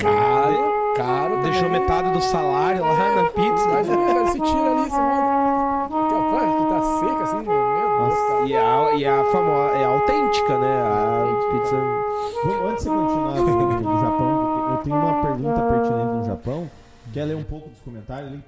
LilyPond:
\new Staff \with { instrumentName = "saxophone" } { \time 4/4 \tempo 4 = 117 gis'2 fis'2~ | fis'4. ais'4 gis'4 f'8~ | f'8 dis'4 cis'2 dis'8~ | dis'2~ dis'8 gis'4.~ |
gis'8 a'4 gis'2~ gis'8~ | gis'1 | ais'4 dis'4 f'4 dis'4~ | dis'4 d'4 ais2 | }